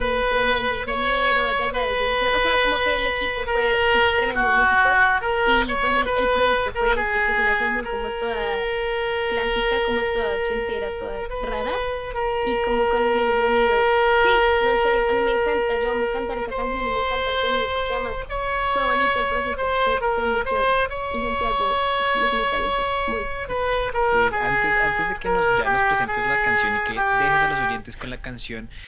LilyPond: \new Staff \with { instrumentName = "oboe" } { \time 4/4 \tempo 4 = 69 b'4 cis''4 b'2 | ais'4 fis'4 ais'8 cis''8 b'8. ais'16 | gis'4 ais'2.~ | ais'4 b'4 ais'2~ |
ais'2. c''4~ | c''4 cis''4. c''8 ais'8 c''8 | cis''2. b'8 ais'8 | gis'4 ais'8 g'8 gis'4 g'4 | }